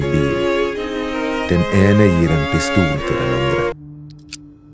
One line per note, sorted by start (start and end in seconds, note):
0.00 0.75 C#4
0.00 0.75 F4
0.00 1.11 G#4
0.00 0.75 C#5
0.75 1.50 C4
0.75 1.51 D#4
0.75 2.25 D#5
1.11 1.49 A#4
1.50 2.23 G#3
1.50 2.99 G#4
1.50 2.24 C5
2.23 2.98 C#4
2.23 2.99 C#5
2.23 2.96 F5
2.96 3.38 C4
2.96 3.72 F4
2.96 3.72 A#4
2.96 3.71 C#5
3.38 3.72 A#3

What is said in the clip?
i bilen. Den ene gir en pistol til den andre.